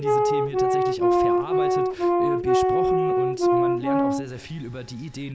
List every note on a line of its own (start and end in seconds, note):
0.00 0.48 G#4
0.49 0.96 F#4
0.96 1.43 F4
1.45 1.93 F#4
1.95 2.41 F4
2.41 3.35 F#4
3.35 3.79 F4
3.79 4.26 C#4